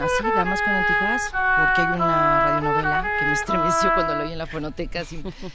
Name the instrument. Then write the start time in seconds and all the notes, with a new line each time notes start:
oboe
0.00 B4
0.23 A4
0.44 G#4
1.32 F#4
1.98 E4
2.61 A4
2.82 F#4
3.02 G#4
3.47 E4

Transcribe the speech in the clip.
así, damas con antifaz, porque hay una radionovela que me estremeció cuando lo oí en la fonoteca,